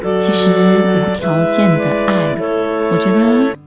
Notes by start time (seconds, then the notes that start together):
0.00 F#3 F#4 A4 D5
1.18 G#3 E4 B4 E5
1.78 D5
2.38 A3 A4 C#5